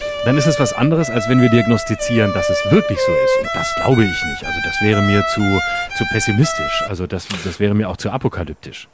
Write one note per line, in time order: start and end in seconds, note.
0.00 0.97 D5
1.00 1.98 E5
1.98 2.95 D5
2.95 3.44 C5
3.44 3.91 E5
3.91 4.40 F#5
4.43 4.91 G5
4.91 5.39 E5
5.39 5.88 F5
5.90 6.39 G5
6.42 6.88 E5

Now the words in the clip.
dann ist es was anderes, als wenn wir diagnostizieren, dass es wirklich so ist. Und das glaube ich nicht. Also das wäre mir zu, zu pessimistisch. Also das, das wäre mir auch zu apokalyptisch.